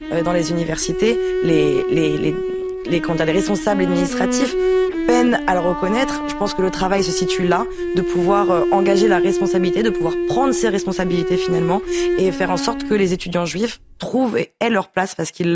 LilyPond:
\new Staff \with { instrumentName = "viola" } { \time 4/4 \tempo 4 = 147 dis'2 fis'2~ | fis'2. dis'4~ | dis'4 cis'4 b4 fis'4 | e'4 d'2.~ |
d'4 fis'2 f'4~ | f'1~ | f'2. fis'4~ | fis'4 f'4 cis'2 | }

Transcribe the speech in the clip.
dans les universités, les, les, les, les responsables administratifs peine à le reconnaître. Je pense que le travail se situe là, de pouvoir euh, engager la responsabilité, de pouvoir prendre ses responsabilités finalement et faire en sorte que les étudiants juifs trouvent et aient leur place, parce qu'ils